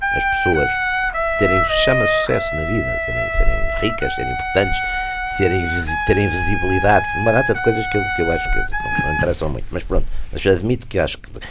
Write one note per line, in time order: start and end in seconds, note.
0.00 0.54 G5
0.54 1.11 F#5
1.13 1.69 E5
1.69 2.26 D#5
2.29 4.00 E5
4.00 5.85 F#5
5.86 7.54 G#5
7.54 8.68 F#5
8.71 9.28 G#5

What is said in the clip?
As pessoas terem o que se chama sucesso na vida, serem, serem ricas, serem importantes, terem, terem visibilidade, uma data de coisas que eu, que eu acho que não, não interessam muito, mas pronto, mas admito que acho que,